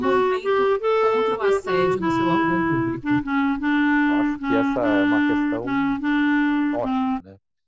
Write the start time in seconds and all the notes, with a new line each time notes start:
0.01 F#4
0.43 G4
0.79 A4
1.39 G4
1.64 F#4
1.98 E4
3.03 D4
3.23 C#4
3.59 D4
4.38 C#4
4.80 D4
5.63 C#4
6.00 D4
6.81 C4